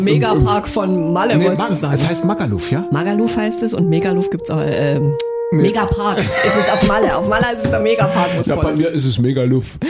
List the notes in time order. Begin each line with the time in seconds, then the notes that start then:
0.00 F#4
0.63 D4
1.87 E4
2.49 F4
3.73 G4
4.38 A#4
6.24 C5
7.50 C#5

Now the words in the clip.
Megapark von Malle, Nee, wolltest du Mag- sagen. es heißt Magaluf, ja? Magaluf heißt es und Megaluf gibt's auch, ähm, Megapark. es ist auf Malle. Auf Malle ist es der Megapark, wo es Ja, bei mir ist es Megaluft.